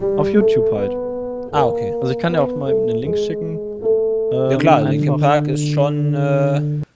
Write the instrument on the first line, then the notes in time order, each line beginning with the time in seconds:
tuba
0.00 G3
0.39 A3
0.76 B3
1.53 A#3
2.27 B3
2.65 A3
3.05 G#3
3.82 A3
4.54 D3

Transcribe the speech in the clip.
Auf YouTube halt. Ah, okay. Also ich kann dir auch mal den Link schicken. Ja Ähm, klar, einfach- Linkin Park ist schon äh,